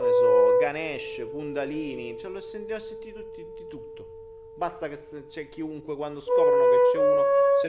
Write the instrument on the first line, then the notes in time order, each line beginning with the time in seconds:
horn
0.00 B4
0.70 A4
6.27 B4
6.95 C#5